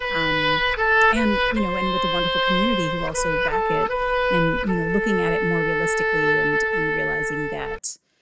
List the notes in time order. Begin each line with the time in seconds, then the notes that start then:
0.00 B4
0.77 A4
1.15 B4
1.55 C5
3.13 B4
3.51 A4
3.89 B4
4.67 A4